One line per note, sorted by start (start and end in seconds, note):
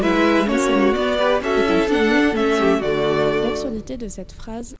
0.00 0.47 G#3
0.00 0.44 E4
0.00 0.48 B4
0.00 0.47 E5
0.44 0.94 A#3
0.44 0.91 C#4
0.44 0.93 C#5
0.51 1.18 F#4
0.93 1.40 B3
0.93 1.18 B3
0.93 1.40 D5
1.18 1.42 G4
1.18 1.41 B4
1.40 1.87 C#4
1.40 1.66 F#4
1.40 2.58 A4
1.40 1.89 E5
1.66 1.88 E4
1.88 2.34 D4
1.88 2.35 F#5
2.34 2.81 A3
2.34 2.80 C#4
2.34 2.81 E5
2.58 2.78 G4
2.78 3.74 D3
2.78 3.76 A3
2.78 3.72 F#4
2.78 3.74 D5